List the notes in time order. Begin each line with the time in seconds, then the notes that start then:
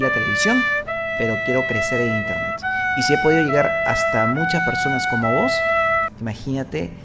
0.00 D5
0.87 E5
2.61 F#5
3.48 E5
4.35 F#5
5.22 E5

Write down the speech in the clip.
la televisión, pero quiero crecer en Internet. Y si he podido llegar hasta muchas personas como vos, imagínate